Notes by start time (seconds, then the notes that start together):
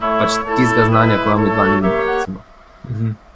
0.00 A2 A3 E4 C#5
0.44 A3 E4 A4
0.90 G#3 B4 E5
1.33 A3 A4 C#5
1.61 F#4
1.80 A#3 G4 C#5 E5
2.05 F#5